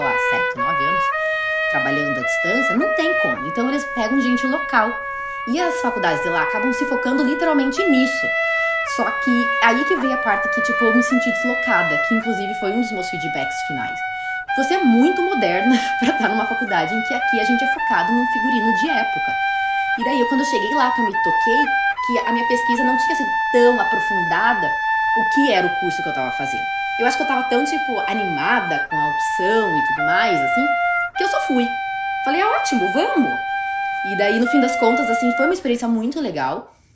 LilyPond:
\new Staff \with { instrumentName = "trumpet" } { \time 4/4 \tempo 4 = 54 b'8 cis''8 dis''4 e''8 dis''8 cis''4~ | cis''4 b'2 e''4 | cis''4 d''4 e''4 fis''4~ | fis''4 g''2 fis''8 g''8 |
a''4 g''4 ais''4 a''8 g''16 b''16 | ais''8 a''2~ a''8 g''4~ | g''2 a''4 f''4 | g''2. f''4 | }